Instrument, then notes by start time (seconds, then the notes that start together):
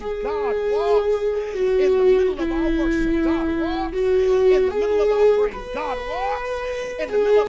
viola
0.00 G#4
1.54 F#4
2.38 E4
3.92 F#4
4.70 G#4
5.52 B4
7.08 G#4